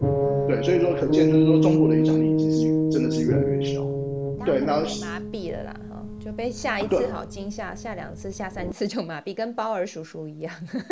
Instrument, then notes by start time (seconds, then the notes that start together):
tuba
0.00 C#3
1.08 D#3
3.29 C#3
4.36 G#3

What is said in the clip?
嗯，对，所以说可见就是说中国的影响力已经是真的是越来越小。对，然后麻痹了啦，哈，就被吓一次好惊吓，吓两次、吓三次就麻痹，跟包儿叔叔一样。